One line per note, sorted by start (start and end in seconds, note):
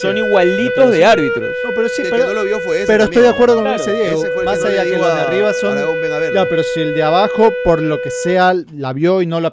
0.00 1.05 B4
1.05 1.39 A#4
1.39 3.14 B4
3.15 3.48 C#5
3.48 4.18 D#5
4.18 8.36 B4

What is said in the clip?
son igualitos Pero de sí. árbitros. No, pero sí, Sí, el pero, que no lo vio fue ese pero también, estoy de ¿no? acuerdo con lo que Claro, dice Diego. ese fue el Más que no allá le que los de arriba son. Aragón, ven a verlo. Ya, pero si el de abajo, por lo que sea, la vio y no la